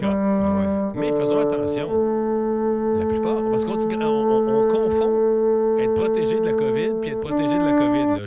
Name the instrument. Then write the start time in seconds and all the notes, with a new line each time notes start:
bassoon
0.00 G3
0.93 D3
1.85 A3
7.28 D4